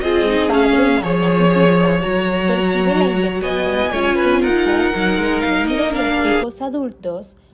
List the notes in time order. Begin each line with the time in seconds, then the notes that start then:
0.00 C4 F4 G#4 D#5
0.27 D#4
0.50 C#4 F5
1.02 F3 G#4 C#5
2.01 F#3 F#4 A#5
3.41 B3 D#5 G#5
3.91 C#4 F4 C#5
4.15 B4
4.41 D#4 A#4 F#5
4.93 F#3 D#4
5.17 G#3
5.40 A#3 F5
5.67 D#5
5.93 D4 F5
6.22 G#4